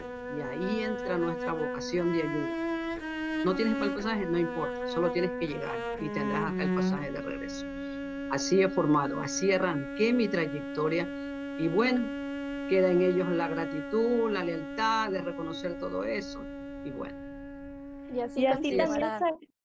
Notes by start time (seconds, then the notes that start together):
0.00 B3
1.98 E4
2.99 D#4
3.48 C#4
4.01 B3
5.48 A#3
5.98 G#3
6.47 F#3
6.99 C#4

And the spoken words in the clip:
y ahí entra nuestra vocación de ayuda. No tienes para el pasaje, no importa, solo tienes que llegar y tendrás acá el pasaje de regreso. Así he formado, así arranqué mi trayectoria y bueno, queda en ellos la gratitud, la lealtad de reconocer todo eso y bueno. Y así, también